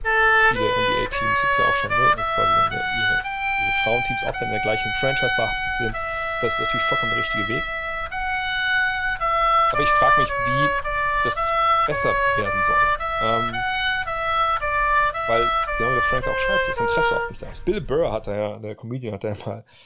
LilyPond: \new Staff \with { instrumentName = "oboe" } { \time 4/4 \tempo 4 = 111 a'4 b'4 cis''4. d''8 | e''4 fis''4 g''2 | fis''2. e''4~ | e''2. fis''4~ |
fis''4 e''4 d''4 cis''4 | d''4 e''4 cis''4 d''4 | e''4 fis''4 e''4 d''4 | e''4 d''4 c''4 ais'4 | }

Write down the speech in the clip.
viele NBA-Teams jetzt ja auch schon, ne, das quasi dann ihre ihre Frauenteams auch dann in der gleichen Franchise behaftet sind. Das ist natürlich vollkommen der richtige Weg. Aber ich frage mich, wie das besser werden soll. Ähm, weil genau wie der Frank auch schreibt, das Interesse oft nicht da ist. Bill Burr hat da ja, der Comedian hat da ja mal